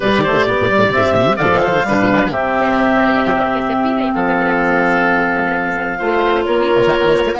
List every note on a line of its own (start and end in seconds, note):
0.00 0.25 G3
0.00 1.38 G4
0.00 0.23 B4
0.00 0.93 D5
0.23 0.47 A3
0.23 0.46 C5
0.46 0.69 B3
0.46 1.14 D5
0.69 0.91 G3
0.91 1.37 C4
0.91 1.36 E5
1.14 1.36 E5
1.36 1.83 F3
1.36 1.84 A4
1.36 1.59 D5
1.36 2.29 F5
1.63 1.86 C5
1.83 2.29 G3
1.83 2.33 D4
1.83 2.32 B4
2.29 4.14 C3
2.29 5.99 C4
2.29 4.14 G4
2.29 4.13 E5
4.13 6.00 F3
4.13 5.98 A4
4.13 6.43 F5
5.98 6.46 A3
5.98 7.37 F4
5.98 6.44 C5
6.44 7.37 A#3
6.44 7.37 A#4
6.44 7.36 C#5